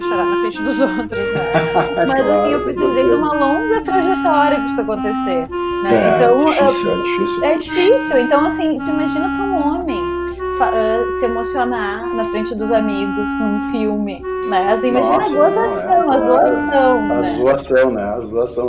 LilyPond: \new Staff \with { instrumentName = "clarinet" } { \time 4/4 \tempo 4 = 110 f'4 dis'4 ais'2 | gis'4 f'4 dis'4 cis'4~ | cis'4 c'4 f'4 fis'4 | f'2 dis'2 |
cis'2 f'4 fis'4~ | fis'2 f'4 cis'4~ | cis'2 fis'2 | g'4 fis'8 e'8 d'2 | }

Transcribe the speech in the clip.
chorar na frente dos outros, né? Mas claro, assim, eu precisei de uma longa trajetória para isso acontecer, né? É, então, difícil, eu, é difícil. É difícil. Então, assim, tu imagina para um homem uh, se emocionar na frente dos amigos num filme, né? Assim, imagina Nossa, a gozação, não, é, a zoação. A né? zoação, né? A zoação.